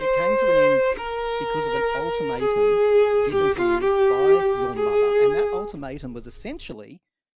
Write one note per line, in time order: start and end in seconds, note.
0.00 0.95 C5
0.97 2.39 A#4
2.39 3.32 G#4
3.32 3.55 G4
3.58 3.81 F4
3.81 4.75 G4
4.75 5.71 G#4